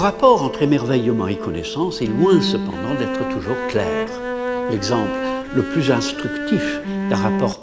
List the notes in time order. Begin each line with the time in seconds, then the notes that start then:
0.00 A3
2.03 G3
2.74 C4
3.44 B3
3.73 A3
4.07 B3
4.77 C4
5.45 C#4
6.13 D4
6.83 G3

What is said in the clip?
rapport entre émerveillement et connaissance est loin cependant d'être toujours clair. L'exemple le plus instructif d'un rapport